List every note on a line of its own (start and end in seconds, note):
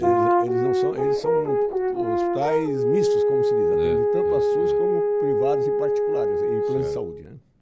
0.01 0.46 F4
0.46 0.95 F#4
0.97 1.21 G#4
1.23 1.45 A#4
1.45 1.69 G#4
1.71 1.95 F#4
1.95 2.41 F4
2.41 2.65 A#4
2.65 7.24 G#4